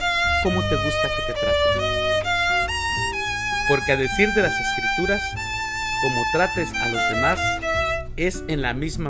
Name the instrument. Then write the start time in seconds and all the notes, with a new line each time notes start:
violin
0.00 F5
0.45 D#5
1.35 D5
1.78 D#5
2.23 F5
2.68 A#5
3.12 G#5
4.03 G5
5.35 A5
6.73 G5
6.94 F5
7.13 E5
7.36 F5
7.62 E5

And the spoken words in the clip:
¿Cómo te gusta que te traten? Porque a decir de las escrituras, como trates a los demás, es en la misma